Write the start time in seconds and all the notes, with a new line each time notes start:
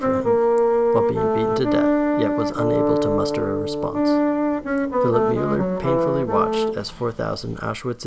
0.00 C4
0.23 A#3
1.14 A3
1.63 D4
2.54 D3
3.92 D4
4.64 C#4
4.91 B3
5.11 A3
5.34 G#3
5.57 F#3
5.81 E3
6.26 A3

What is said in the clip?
for him while being beaten to death, yet was unable to muster a response. Philip Mueller painfully watched as 4,000 Auschwitz